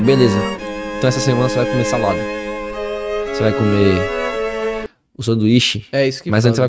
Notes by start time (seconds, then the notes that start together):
0.00 G3 A#3 C#5 A#5
0.58 G#3 D#4 C5 G#5
2.72 G#4 D#5
3.25 C#4 C#5 E5
4.06 B3
4.30 A3 A4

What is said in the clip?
Beleza. Então essa semana você vai comer salada. Você vai comer o sanduíche, É isso que mas antes você fala.